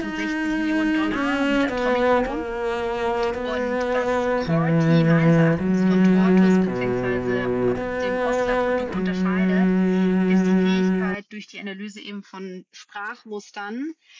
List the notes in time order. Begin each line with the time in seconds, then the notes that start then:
0.00 D#4
1.14 C#4
1.69 B3
2.25 A#3
3.34 B3
4.46 E3
5.59 F#3
6.67 B2
7.76 B3
8.93 F#3